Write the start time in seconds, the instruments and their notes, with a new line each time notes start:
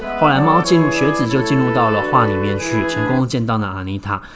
0.00 bassoon G#3, clarinet B3, oboe B4, flute E5
0.33 bassoon F#3, oboe A4, flute D5
0.62 bassoon E3, clarinet E4, oboe G#4, flute C#5
0.94 flute D5
1.28 bassoon A3, oboe A4, flute C#5
1.64 flute B4
1.94 bassoon D3, clarinet F#4
2.57 bassoon E3, clarinet E4, oboe G#4
2.92 clarinet D4